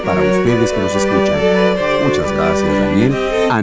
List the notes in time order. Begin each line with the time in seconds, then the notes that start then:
0.00 F#3 F#4 A#4 C#5
0.47 B3 B4 D5
0.69 A3
0.90 G3 G4
1.34 F#3 A4
1.54 B4
1.74 D3 G4 C5
2.01 F#4
2.21 G3 G4 B4
2.66 D4
3.09 C4 G4 D#5
3.30 A4